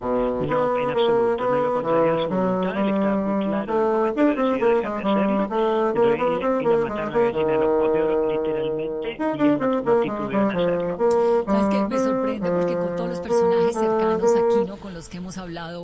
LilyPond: \new Staff \with { instrumentName = "bassoon" } { \time 4/4 \tempo 4 = 131 b,4 b4 ais4 b4 | e4 fis4 g2 | a4 d'8 c'8 ais8 gis8 g4 | a4 ais8 b8 c'8 ais8 gis8 ais8 |
dis1 | dis'8 d'8 c'8 ais8 gis8 g8 f4 | ais4 g4 c'4 f4~ | f4 ais4 a4 ais4 | }